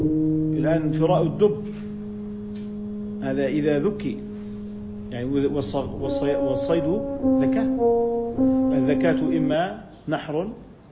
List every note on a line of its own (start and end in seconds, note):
0.00 1.14 D#3
1.14 6.04 G#3
6.04 7.19 C#4
7.21 7.77 C4
7.77 8.35 A#3
8.36 9.51 C4